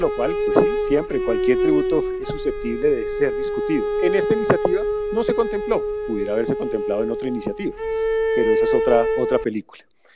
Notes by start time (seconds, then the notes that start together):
0.00 G#4
1.10 F#4
2.22 G#4
7.77 A4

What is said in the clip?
lo cual, pues sí, siempre cualquier tributo es susceptible de ser discutido. En esta iniciativa no se contempló, pudiera haberse contemplado en otra iniciativa, pero esa es otra, otra película.